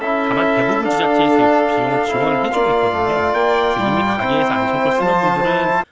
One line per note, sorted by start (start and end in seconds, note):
0.00 0.82 C#4
0.00 0.85 E4
0.00 2.50 A4
0.00 0.84 E5
0.82 2.07 D4
0.82 2.08 D4
0.82 3.34 F5
2.08 2.53 C4
2.08 2.49 E4
2.51 2.92 A#3
2.51 4.17 F4
2.51 4.18 D5
2.92 3.33 A3
3.33 3.74 A#3
3.33 5.00 G5
3.78 4.20 G3
4.17 5.02 C4
4.17 4.97 E4
4.17 5.84 C5
4.97 5.84 F3
4.97 5.38 F4
4.97 5.84 A5
5.43 5.84 E4